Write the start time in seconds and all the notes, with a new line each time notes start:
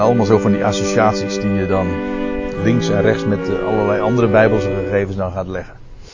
0.00 G3 D4 G4 B4
1.68 B3 D4
2.53 E3 C#4 G4
3.35 F#3 F#4 A#4
4.18 B2 D4 B4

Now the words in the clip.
allemaal zo van die associaties die je dan links en rechts met allerlei andere bijbelse gegevens dan gaat leggen.